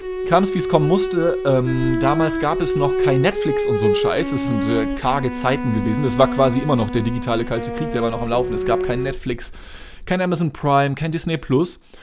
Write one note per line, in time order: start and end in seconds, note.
0.00 1.64 F#4
1.64 2.48 E4
2.48 3.30 F#4
3.30 4.14 G#4
4.16 4.99 C#4
5.03 7.53 B3
7.53 8.32 A#3
8.32 9.15 F#3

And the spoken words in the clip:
kam es, wie es kommen musste. Ähm, damals gab es noch kein Netflix und so ein Scheiß. Es sind äh, karge Zeiten gewesen. Das war quasi immer noch der digitale Kalte Krieg, der war noch am Laufen. Es gab kein Netflix, kein Amazon Prime, kein Disney Plus.